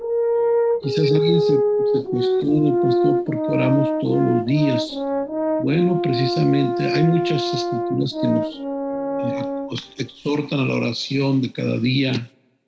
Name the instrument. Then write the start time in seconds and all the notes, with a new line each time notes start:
horn
0.00 A#4
0.82 G#4
2.04 F#4
2.47 F4
3.25 D#4
4.05 F4
4.47 D#4
4.89 C#4
5.26 D#4
5.68 F4
8.11 D#4
8.52 C#4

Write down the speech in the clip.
quizás alguien se, se cuestione, pastor, por qué oramos todos los días. Bueno, precisamente hay muchas escrituras que nos exhortan a la oración de cada día.